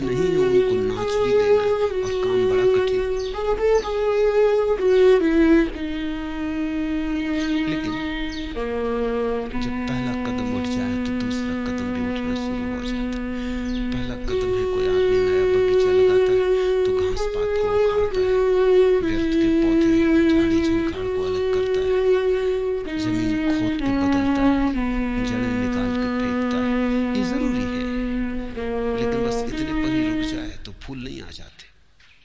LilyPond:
\new Staff \with { instrumentName = "viola" } { \time 4/4 \tempo 4 = 63 fis'4 gis'4 fis'4. gis'16 a'16 | gis'4 fis'8 e'8 dis'2~ | dis'4 ais4 b2~ | b2. fis'4~ |
fis'2 gis'4 fis'4 | e'2 fis'2 | dis'4 cis'4 b2~ | b2 ais4 dis'4 | }